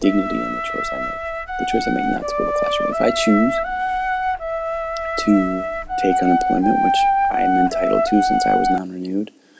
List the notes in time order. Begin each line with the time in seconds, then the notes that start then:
0.02 E5
1.46 F#5
2.20 D5
2.92 E5
3.64 F#5
4.38 E5
5.86 F#5
6.60 G5
7.31 F#5
7.70 E5
8.06 F#5